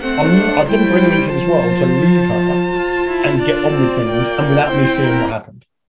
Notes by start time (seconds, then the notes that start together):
0.00 A3 C4 C5 F#5
0.31 D4
0.67 G3 E4 G5
1.28 F3 F4 A5
2.76 F4
3.07 E4
3.38 D4 D5
3.70 C4
4.01 A#3 G5
4.65 C4 E4 C5
5.02 A#4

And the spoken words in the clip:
I'm, I didn't bring her into this world to leave her and get on with things and without me seeing what happened.